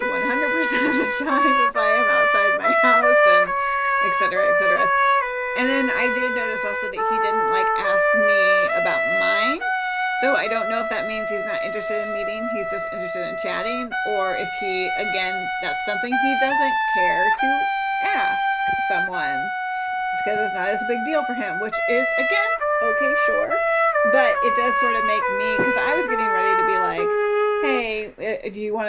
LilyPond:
\new Staff \with { instrumentName = "trumpet" } { \time 4/4 \tempo 4 = 69 b'4. cis''8 d''4 e''8 d''8 | cis''4 d''8 cis''8 b'2 | a'4 d''4 e''4 fis''4 | e''1 |
fis''2~ fis''8 g''8 a''4 | g''2 fis''2~ | fis''4 e''4 d''4 e''8 d''8 | cis''4 b'4 a'4 gis'4 | }